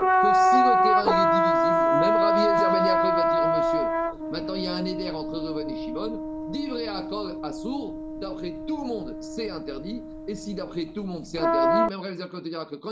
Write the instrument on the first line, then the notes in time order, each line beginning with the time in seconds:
trombone
0.00 F#4
1.08 E4
4.12 D#4
11.38 E4